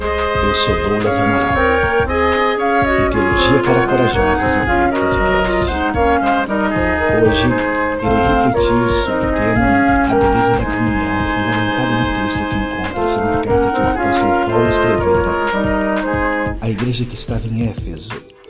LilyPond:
<<
  \new Staff \with { instrumentName = "flute" } { \time 4/4 \tempo 4 = 116 dis''2 f''4 g''4 | gis''4 f''8 dis''8 cis''4 fis''4~ | fis''4 f''8 dis''4. fis''8 f''8~ | f''8 dis''4. cis''8 c''4 f''8~ |
f''8 cis''4 dis''4 f''4 g''8~ | g''8 gis''2.~ gis''8~ | gis''4 f''4 fis''4 f''4 | dis''4 cis''4 dis''4 c''4 | }
  \new Staff \with { instrumentName = "oboe" } { \time 4/4 c''2 cis''2 | dis''4 cis''4 gis'4 cis''8 c''8 | cis''8 gis'4 ais'4. c''8 cis''8 | c''8 ais'8 gis'4 g'8 gis'4 c''8~ |
c''8 ais'4. gis'4. ais'8~ | ais'8 c''2.~ c''8~ | c''2 ais'4 gis'8 ais'8 | c''4 ais'2 gis'4 | }
  \new Staff \with { instrumentName = "clarinet" } { \time 4/4 gis'2. ais'4 | gis'4. fis'8 f'2 | dis'4 f'8 fis'4 f'8 dis'8 cis'8~ | cis'8 dis'2. c'8~ |
c'8 f'4 dis'4 cis'4.~ | cis'8 dis'2.~ dis'8~ | dis'4 f'8 dis'8 cis'8 dis'8 f'4~ | f'2 dis'2 | }
  \new Staff \with { instrumentName = "bassoon" } { \time 4/4 gis2 cis'4 c'8 ais8 | c'4 cis'4. c'8 ais8 gis8 | ais8 c'8 cis'4 fis4 gis8 ais8 | gis8 g8 f8 dis4 gis4 a8~ |
a8 ais4 c'4 cis'4 ais8~ | ais8 gis2.~ gis8~ | gis4 a4 ais8 c'8 cis'4 | a4 ais8 gis8 g4 gis4 | }
>>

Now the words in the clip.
Eu sou Douglas Amaral e Teologia para Corajosos é o meu podcast. Hoje irei refletir sobre o tema A Beleza da Comunhão, fundamentado no texto que encontra-se na carta que o apóstolo Paulo escrevera à igreja que estava em Éfeso,